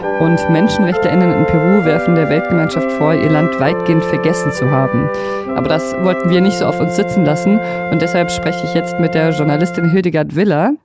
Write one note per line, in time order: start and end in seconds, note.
0.00 0.91 G3
0.00 0.91 D4
0.00 0.91 B4
0.00 0.91 G5
0.91 1.82 A3
0.91 1.82 A4
0.91 1.82 C5
0.91 2.72 F5
1.82 2.71 B3
1.82 3.63 G4
1.82 2.72 D5
2.71 3.62 C4
2.71 4.53 C5
2.71 3.61 E5
3.61 4.54 F3
3.61 4.54 A4
3.61 5.42 D5
4.53 5.45 G3
4.53 6.37 G4
4.53 5.44 B4
5.45 6.35 C4
5.45 10.00 C5
5.45 6.34 E5
6.34 10.00 F3
6.34 10.00 A4
6.34 9.98 F5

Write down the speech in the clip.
und Menschenrechtlerinnen in Peru werfen der Weltgemeinschaft vor, ihr Land weitgehend vergessen zu haben. Aber das wollten wir nicht so auf uns sitzen lassen und deshalb spreche ich jetzt mit der Journalistin Hildegard Willer.